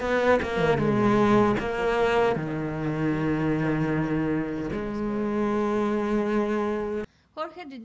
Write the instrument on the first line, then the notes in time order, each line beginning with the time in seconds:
cello
0.00 B3
0.42 A#3
0.77 G#3
1.59 A#3
2.36 D#3
4.72 G#3